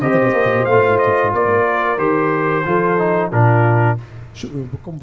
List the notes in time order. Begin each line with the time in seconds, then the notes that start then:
0.00 C4 G4 C5 D#5
0.33 A#3
0.64 A3 F4 F5
0.98 D#5
1.33 A#3 A#4 D5
1.98 D#3 G4 C5
2.65 F3 F4 A4
2.98 D#4
3.30 A#2 D4 F4 A#4